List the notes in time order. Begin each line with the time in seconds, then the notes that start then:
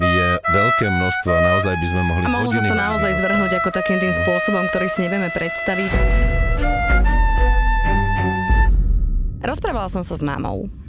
0.00 D#5
0.43 E5
0.82 F#5
1.26 D#5
1.63 G#5
2.50 F#5
2.89 E5
3.72 D#5
4.95 E5
6.61 F5
7.04 A5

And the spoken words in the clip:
je veľké množstvo a naozaj by sme mohli A mohlo sa to naozaj zvrhnúť ako takým tým spôsobom, ktorý si nevieme predstaviť. Rozprávala som sa s mamou